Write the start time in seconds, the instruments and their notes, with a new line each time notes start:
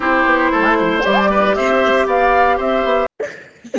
0.00 bassoon C4, clarinet E4, oboe G4, flute C5
0.25 bassoon B3
0.51 bassoon A3, oboe A4
0.79 oboe C5
1.03 bassoon G3, clarinet G4, flute D5
1.30 oboe B4
1.55 bassoon C4, oboe C5, flute E5
2.06 bassoon B3, oboe D5, flute F5
2.57 bassoon C4, oboe C5, flute E5
2.84 bassoon B3